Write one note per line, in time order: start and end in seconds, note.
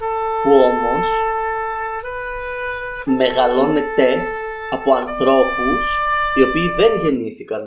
0.00 2.03 A4
2.03 3.05 B4
3.06 5.06 A4
5.06 7.10 D5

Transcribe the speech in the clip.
που όμως μεγαλώνεται από ανθρώπους οι οποίοι δεν γεννήθηκαν